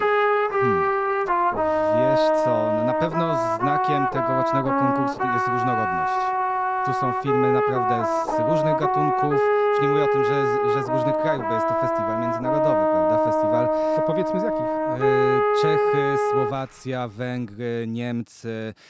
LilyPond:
\new Staff \with { instrumentName = "trombone" } { \time 4/4 \tempo 4 = 116 gis'4 g'4. f'8 dis'4~ | dis'2 e'4 fis'4 | e'4 cis'4 fis'2~ | fis'2 gis'4 fis'8 e'8 |
dis'4 fis'4 gis'2~ | gis'4 dis'4 e'2 | dis'1~ | dis'4 gis'2. | }